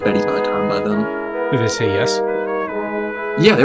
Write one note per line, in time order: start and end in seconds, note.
0.00 1.78 G#3
0.00 0.90 B3
0.00 0.87 D#4
0.00 0.90 G#4
0.87 1.77 E4
0.87 2.25 A#4
0.94 1.32 C#4
1.32 1.76 B3
1.78 2.67 G3
1.78 2.68 A#3
1.78 3.14 D#4
2.26 2.46 B4
2.46 2.67 C#5
2.67 3.57 G#3
2.67 3.14 G#3
2.67 3.57 B4
3.14 3.58 E4
3.14 3.58 G#4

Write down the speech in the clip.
Betty by time by then. did they say yes Yeah, they